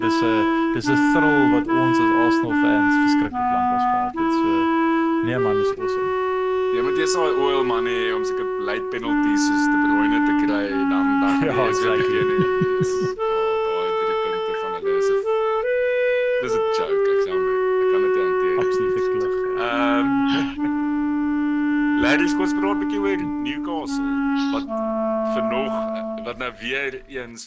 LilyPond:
\new Staff \with { instrumentName = "clarinet" } { \time 4/4 \tempo 4 = 73 e'4 d'4 e'4 d'4 | b4 e'4. g'8 fis'4~ | fis'2. d'4~ | d'4 cis'4 fis'2 |
a'2 g'8 a'8 b'4 | a'8 g'8 fis'2. | cis'4 d'2.~ | d'4 cis'4 a2 | }